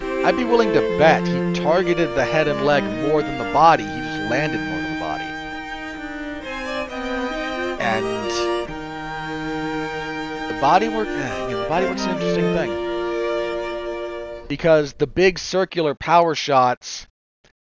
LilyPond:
<<
  \new Staff \with { instrumentName = "violin" } { \time 4/4 \tempo 4 = 133 c''1 | d''2 dis''4 f''4 | g''1~ | g''2~ g''16 gis''4 g''8.~ |
g''4~ g''16 ais''2 g''8.~ | g''1~ | g''2 f''8 dis''8 d''8 dis''8 | d''1 | }
  \new Staff \with { instrumentName = "violin" } { \time 4/4 g'4 a'2. | ais'1~ | ais'1~ | ais'2~ ais'16 c''8 d''8 dis''8.~ |
dis''4~ dis''16 cis''8 dis''8 d''4 ais'8.~ | ais'1~ | ais'4 dis''8 d''8 c''8 ais'8 a'4 | ais'1 | }
  \new Staff \with { instrumentName = "viola" } { \time 4/4 e'2 f'2~ | f'2 dis'4. d'8 | dis'1~ | dis'2.~ dis'16 c'8.~ |
c'16 dis'8 f'8 g'4 f'4 dis'8.~ | dis'1~ | dis'8 f'8 g'4 c'4 f'4~ | f'1 | }
  \new Staff \with { instrumentName = "cello" } { \time 4/4 c'4 a4 f2 | ais4. gis8 g8 dis8 ais4 | dis1~ | dis16 dis'4 d'4 c'4 b8.~ |
b16 c'4 g8 ais4. dis8.~ | dis2. dis'4~ | dis'8 d'8 c'8 ais8 a8 g8 f4 | ais1 | }
>>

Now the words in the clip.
I'd be willing to bet he targeted the head and leg more than the body. He just landed more to the body. And the body work, eh, again, the body work's an interesting thing. Because the big circular power shots,